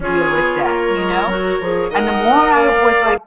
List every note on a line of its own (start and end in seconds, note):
0.00 0.29 C#4
0.00 1.29 F4
0.00 0.64 G#4
0.00 1.92 C#5
0.33 0.63 B3
0.63 0.95 A#3
0.63 1.89 A#4
0.95 1.26 G#3
1.26 1.58 F#3
1.26 1.61 F#4
1.60 1.89 F3
1.60 1.92 G#4
1.89 2.53 D#3
1.89 3.03 A#4
1.89 2.53 D#5
1.89 2.54 F#5
2.53 3.17 A#3
2.53 3.17 D5
2.53 3.18 F5
3.04 3.18 G#4